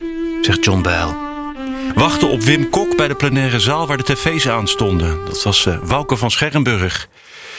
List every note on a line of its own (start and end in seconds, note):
0.01 0.78 E4
0.78 1.55 D4
1.55 1.94 C4
1.94 2.33 D4
2.34 2.71 E4
2.71 3.10 F4
3.11 6.22 G4